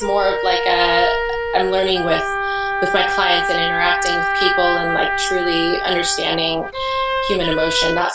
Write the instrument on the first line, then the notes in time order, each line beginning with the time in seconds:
oboe
0.00 A#4
1.94 G4
6.73 C5
7.40 B4